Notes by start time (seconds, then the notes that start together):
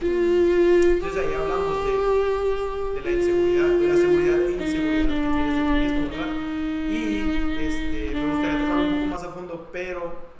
0.01 F4
1.00 G4
3.04 F4
4.59 D#4
5.08 D4
6.11 D#4
8.13 D4